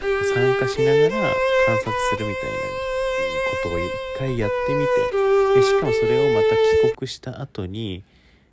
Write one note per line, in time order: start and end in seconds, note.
0.01 0.75 G4
0.76 1.09 A4
1.09 1.83 C5
1.85 2.18 B4
2.18 4.37 C5
4.41 5.11 B4
5.11 5.84 G4
5.84 6.94 A4